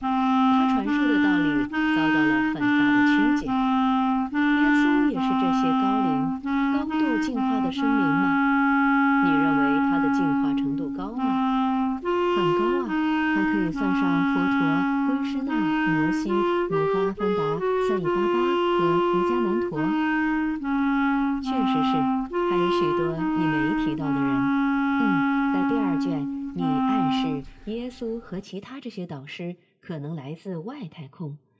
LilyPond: \new Staff \with { instrumentName = "clarinet" } { \time 4/4 \tempo 4 = 70 c'4 d'4 dis'4 d'4 | c'4 d'4 c'4. cis'8 | dis'8 c'8 cis'2.~ | cis'4 c'4 f'4 dis'4 |
cis'2 dis'4 f'8 g'8 | gis'8 fis'8 f'2 dis'4 | cis'4 c'4 f'4 dis'4 | cis'2. c'4 | }